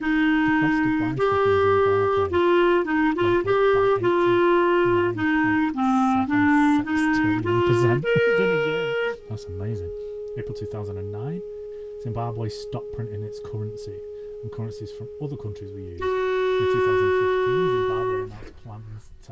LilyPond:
\new Staff \with { instrumentName = "clarinet" } { \time 4/4 \tempo 4 = 105 dis'2 g'2 | f'4 dis'8 f'8 g'4 f'4~ | f'4 dis'4 c'4 d'4 | dis'4 f'4 ais'2 |
gis'1~ | gis'1~ | gis'1 | fis'1 | }